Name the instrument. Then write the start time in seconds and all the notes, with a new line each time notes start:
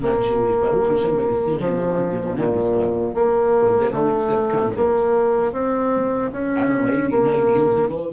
bassoon
0.01 A#3
1.59 F3
2.36 A#2
3.14 A#3
3.92 A3
4.76 A#3
5.52 C4
6.32 C#4
7.11 A#3